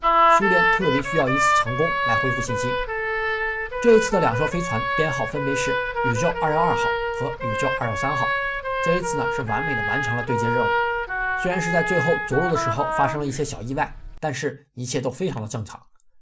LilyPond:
\new Staff \with { instrumentName = "oboe" } { \time 4/4 \tempo 4 = 146 e'4 a'4 b'8 cis''8 d''4 | cis''2 b'4 a'4~ | a'4 b'4 a'8 b'8 cis''4~ | cis''4 b'4. ais'8 b'8 ais'8~ |
ais'2 c''4 cis''4~ | cis''4 c''4 ais'4 gis'4~ | gis'4 ais'2 fis'4 | gis'2 fis'8 e'8 dis'4 | }